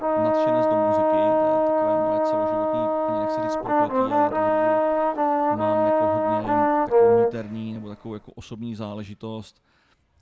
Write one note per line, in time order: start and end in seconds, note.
0.00 3.64 D#4
3.67 3.88 D4
3.89 4.09 C4
4.09 4.30 D4
4.31 5.16 D#4
5.16 5.58 D4
5.58 6.43 D#4
6.46 6.88 D4
6.88 7.31 A#3